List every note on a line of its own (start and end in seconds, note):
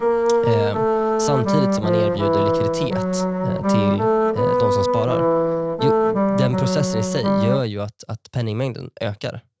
0.00 0.71 A#3
0.73 1.44 A3
1.44 1.80 G3
1.81 2.17 F3
2.17 2.89 E3
2.89 3.61 F#3
3.62 3.97 G3
3.97 4.33 A3
4.34 5.06 B3
5.06 5.77 E3
5.77 6.13 A3
6.13 6.49 G3
6.51 7.22 F#3
7.22 7.58 G3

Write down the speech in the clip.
eh, samtidigt som man erbjuder likviditet eh, till eh, de som sparar. Jo, den processen i sig gör ju att, att penningmängden ökar.